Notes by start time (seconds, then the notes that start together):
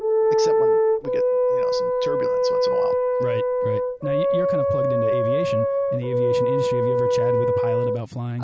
0.00 A4
1.03 B4
4.01 C#5
6.01 B4